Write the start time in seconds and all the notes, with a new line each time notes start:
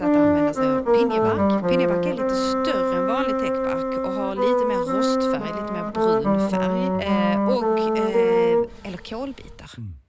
0.00 D4
0.54 C4
0.85 A#3
1.07 A3
1.36 G3
1.61 F3
2.16 C4
4.35 B3
4.85 C4
5.38 G#3
5.93 A3
6.23 G3
6.50 F#3
7.03 G3
7.58 A3
8.11 A#3